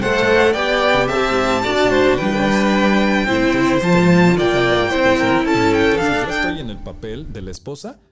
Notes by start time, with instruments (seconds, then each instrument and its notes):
0.00 cello A3, viola A4, violin C5 F#5
0.52 cello B3, viola G4, violin D5 G5
1.07 cello C4, violin E5 A5
1.63 cello D4, viola F#4, violin D5
1.90 violin C5
2.16 cello G3, viola D4, violin B4 G5
3.25 cello C4, viola E4, violin C5
3.81 cello F3, viola F4, violin A5
4.37 cello A#3, violin D5 G5
4.90 cello C4, viola E4, violin C5
5.18 violin A#4
5.44 cello C#4, violin A4 A5
5.73 violin G5
5.97 viola D4, cello D4, violin F5
6.28 violin G5